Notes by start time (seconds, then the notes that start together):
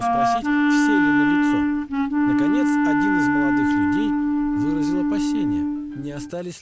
0.00 A#3
0.41 D4
1.88 C#4
2.08 D4